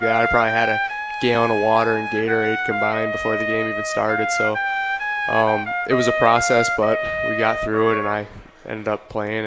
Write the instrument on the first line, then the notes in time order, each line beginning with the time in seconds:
trumpet
0.00 F5
0.46 G5
0.88 G#5
2.26 F#5
2.71 F5
2.92 D#5
4.07 F5
4.54 G5
4.99 G#5
5.45 G5
5.65 F5
5.89 D#5
6.34 F5
6.81 D#5
7.72 C#5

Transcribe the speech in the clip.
that. I probably had a gallon of water and Gatorade combined before the game even started. So um, it was a process, but we got through it, and I ended up playing